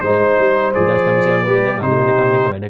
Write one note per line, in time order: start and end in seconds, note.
0.00 0.38 G#3
0.00 0.74 D#4
0.00 0.71 C5
0.00 1.42 C5
0.38 0.74 G3
0.74 1.46 F3
0.74 1.45 G#4
0.74 1.81 D5
1.42 1.80 G3
1.42 1.81 G4
1.42 1.78 B4
1.80 2.52 C3
1.80 2.52 D#4
1.80 2.52 G4
1.80 2.52 C5